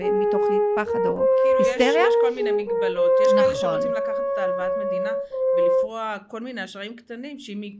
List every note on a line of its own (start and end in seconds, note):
0.01 0.86 G#4
0.86 1.15 A#4
1.16 1.75 C5
1.76 2.35 A#4
2.36 2.65 G#4
2.66 2.94 A#4
2.94 3.52 C5
3.52 5.28 C#5
5.30 5.89 C5